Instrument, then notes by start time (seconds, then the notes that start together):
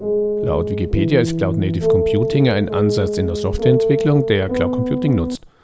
tuba
0.00 G#3
0.92 E3
1.80 A3
2.68 G#3
3.59 A3
4.49 B3